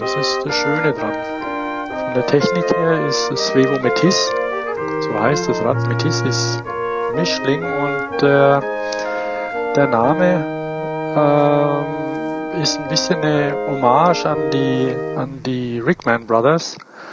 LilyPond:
<<
  \new Staff \with { instrumentName = "trumpet" } { \time 4/4 \tempo 4 = 126 dis''4 f''4 g''2~ | g''4 f''8 dis''8 d''4 dis''4 | f''8 dis''8 d''4 c''2 | ais'2 cis''4 dis''4 |
f''4 g''4 gis''4 f''4~ | f''4 g''2.~ | g''1 | f''2 dis''2 | }
  \new Staff \with { instrumentName = "horn" } { \time 4/4 g'4 ais'2. | dis''8 d''8 c''4 ais'2 | c''4. ais'4. a'4 | f'2 ais'4. gis'8~ |
gis'4 ais'4 c''2 | ais'1~ | ais'2. c''4~ | c''4 ais'8 gis'8 g'2 | }
  \new Staff \with { instrumentName = "trombone" } { \time 4/4 c'4 d'4 dis'4 f'4 | dis'4 f'2 g'4 | f'4. g'16 gis'16 g'4 f'8 dis'8 | cis'2 f'4 dis'4 |
cis'2 dis'2 | d'4 dis'2.~ | dis'1~ | dis'4 d'4 ais2 | }
  \new Staff \with { instrumentName = "tuba" } { \time 4/4 c'4 ais4 dis'4 d'4 | c'8 ais8 a4 ais4 g4 | a4 ais4 dis4 f4 | ais,2 ais4 c'4 |
cis'4 ais4 gis2 | ais4 dis2.~ | dis4 dis'4. d'8 c'8 ais8 | gis4 ais4 dis2 | }
>>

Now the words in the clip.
das ist das Schöne dran. Von der Technik her ist es Svevo Metis so heißt das Rad. Metis ist Mischling und äh, der Name ähm, ist ein bisschen eine Hommage an die, an die Rickman Brothers.